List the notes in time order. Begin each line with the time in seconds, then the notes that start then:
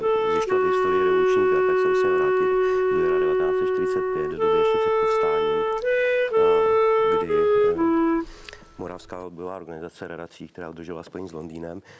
0.00 A4
0.46 F#4
4.37 A4
5.82 B4
6.30 A4
7.26 G#4
7.74 E4